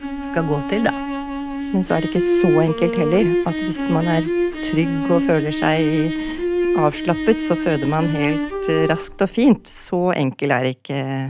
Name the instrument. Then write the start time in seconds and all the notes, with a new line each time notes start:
viola
0.00 C#4
1.88 D#4
2.14 F4
2.66 A#3
3.19 F4
3.48 D#4
3.75 C#4
4.00 D#4
4.26 F4
4.53 D#4
4.80 C#4
5.33 D#4
6.37 F4
6.93 D#4
7.98 D4
8.50 G4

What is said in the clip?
skal gå til, da. Men så er det ikke så enkelt heller, at hvis man er trygg og føler seg avslappet, så føder man helt eh, raskt og fint. Så enkel er ikke